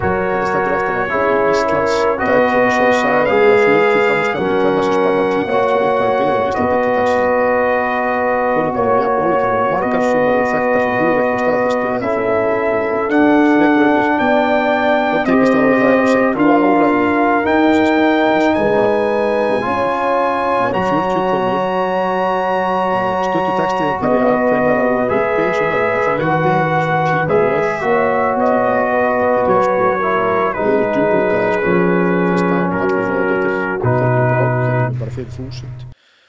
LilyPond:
<<
  \new Staff \with { instrumentName = "trumpet" } { \time 4/4 \tempo 4 = 55 cis''2 dis''4 f''4 | fis''2 dis''2 | cis''4 dis''2 e''4 | fis''4 g''4 dis''4 f''4 |
g''4 gis''2 ais''4~ | ais''2 dis''4 e''4 | fis''4 e''4 dis''4 cis''4 | b'2 ais'4 b'4 | }
  \new Staff \with { instrumentName = "horn" } { \time 4/4 ais'4 gis'8 ais'8 b'2 | ais'4 cis''4 b'2 | cis''4 b'2 a'4~ | a'4 d''4 c''4 ais'4~ |
ais'4 b'4 cis''2~ | cis''2 b'2~ | b'4. cis''4 b'4 ais'8 | gis'2 fis'2 | }
  \new Staff \with { instrumentName = "trombone" } { \time 4/4 fis'4 e'4 fis'4 gis'4 | cis'4 fis'2.~ | fis'2. e'4 | d'2 g'4 f'4 |
dis'2 f'4 fis'4~ | fis'2. gis'4 | fis'4 gis'8 fis'2 e'8 | dis'4 cis'2 dis'4 | }
  \new Staff \with { instrumentName = "tuba" } { \time 4/4 fis4 cis'4 b4 gis4 | fis4 ais4 b2 | ais4 b2 cis'4 | d'4 b4 c'4 d'4 |
dis'4 gis4 cis'4 fis4~ | fis2 b4 gis4 | dis4 gis8 ais8 b4 fis4 | gis8 fis8 f4 fis4 b,4 | }
>>